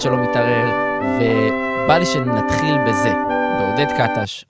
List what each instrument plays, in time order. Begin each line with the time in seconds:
0.00 tuba B3, trombone D4, horn G4, trumpet D5
1.00 tuba C4, trumpet E5
1.31 trombone C4
2.25 trombone D4, trumpet D5
3.26 tuba B3, trumpet G5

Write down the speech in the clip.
שלו מתערער, ובא לי שנתחיל בזה, בעודד קטש,